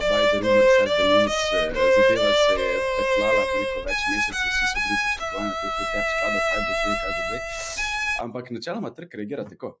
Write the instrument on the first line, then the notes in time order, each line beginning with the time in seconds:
violin
0.00 D5
0.42 C5
0.86 D5
1.26 D#5
1.74 C5
2.15 D5
2.56 C5
3.88 G#5
4.32 F#5
4.75 G#5
5.19 E5
7.76 G#5